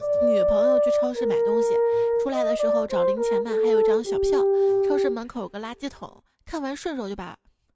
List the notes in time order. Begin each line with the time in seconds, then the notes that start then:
0.00 D5
1.14 A#4
2.31 D#5
2.59 D5
2.90 C5
3.17 A#4
3.46 A4
4.04 G4